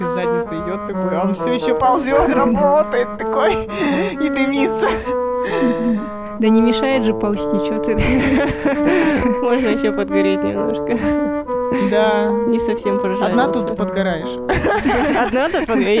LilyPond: \new Staff \with { instrumentName = "bassoon" } { \time 4/4 \tempo 4 = 131 b8 ais8 gis4 fis4 e8 dis8 | cis8 dis8 e8 fis8 gis4 a4 | gis8 fis8 cis'4 a4 b4 | e4 gis4 a4 a,4 |
d2. d'4 | b4 cis'4 d'4 d4 | d'4 b4 ais2 | b4 e4 fis4 b,4 | }